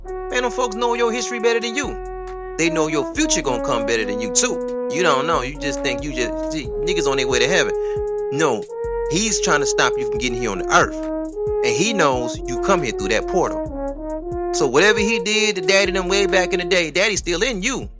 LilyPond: \new Staff \with { instrumentName = "horn" } { \time 4/4 \tempo 4 = 114 fis'1~ | fis'4 dis'8 e'8 dis'8 cis'4 b8~ | b2~ b8 cis'4 dis'8~ | dis'8 gis'2.~ gis'8~ |
gis'8 ais'4 gis'2 fis'8 | f'8 dis'4 gis'4 cis'8 dis'8 f'8~ | f'8 fis'8 f'8 dis'8 cis'8 dis'8 f'4 | ais'4 gis'8 fis'8 f'2 | }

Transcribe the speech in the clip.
Man, them folks know your history better than you. They know your future gonna come better than you too. You don't know. You just think you just see, niggas on their way to heaven. No, he's trying to stop you from getting here on the earth. And he knows you come here through that portal. So whatever he did to daddy them way back in the day, daddy's still in you.